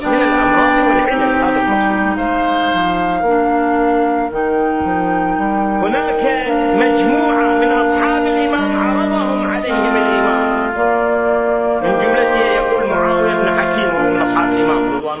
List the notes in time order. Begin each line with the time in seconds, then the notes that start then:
0.00 B3 D4 D5 G5
1.08 C4 D#4 G4
1.66 G3
2.16 G#3 C5 F5
2.72 F3
3.20 A#3 A#4
3.27 D4
4.31 D#3 D#4 G5
4.84 F3
5.37 G3
5.90 D#3
6.43 A#3 D4 F5
8.57 G3 D#5
9.65 A3 C4 F4
10.75 A#3 D5
11.80 D#3 G4 C5
12.86 F3 A3 F4
13.94 A#2 D4 A#4